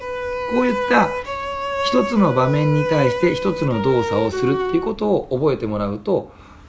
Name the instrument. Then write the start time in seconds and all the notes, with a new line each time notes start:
violin
0.00 B4
1.25 C#5
2.15 B4
3.70 A#4
4.31 F#4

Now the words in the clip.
こういった一つの場面に対して一つの動作をするっていうことを覚えてもらうと